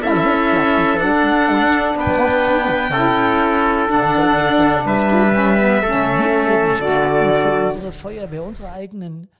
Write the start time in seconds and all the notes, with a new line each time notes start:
0.00 C#4 E4 A4 E5
0.97 D4 F#5
1.95 B3 B4 G5
2.91 C#4 E4 A4
3.87 D4 F#5
4.85 G3 B4 E5
5.32 C#4
5.58 B3
5.81 A3 C#4 A4
6.79 D3 F#4 D5